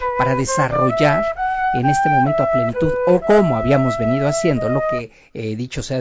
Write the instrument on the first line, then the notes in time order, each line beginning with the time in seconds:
flute
0.00 B4
0.46 C5
0.69 D5
0.89 E5
1.35 F#5
1.82 G5
2.25 E5
2.73 B4
3.20 E5
4.55 D#5